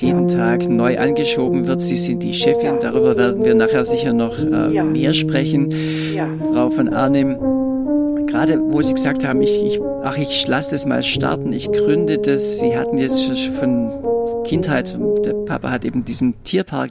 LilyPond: \new Staff \with { instrumentName = "tuba" } { \time 4/4 \tempo 4 = 124 f2 ais4 f4~ | f4 ais4 a8 g8 a4 | ais4 dis2.~ | dis4~ dis16 dis'4 cis'4 c'8.~ |
c'16 d'4 dis'4 c'4 gis8.~ | gis16 cis'2~ cis'8. cis4 | gis2 ais4 c'4 | cis'4 ais4 fis4 gis4 | }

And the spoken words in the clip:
jeden ja. Tag neu angeschoben wird. Sie sind die Chefin, ja. darüber werden wir nachher sicher noch äh, ja. mehr sprechen. Frau von Arnim, gerade wo Sie gesagt haben, ich, ich, ach, ich lasse das mal starten, ich gründe das. Sie hatten jetzt von Kindheit, der Papa hat eben diesen Tierpark,